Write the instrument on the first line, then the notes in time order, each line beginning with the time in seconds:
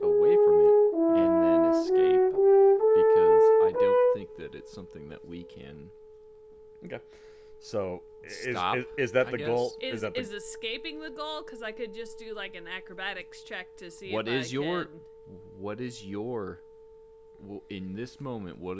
horn
0.00 G#4
0.92 E4
1.86 F#4
2.34 G4
2.79 A4
3.74 B4
4.19 A4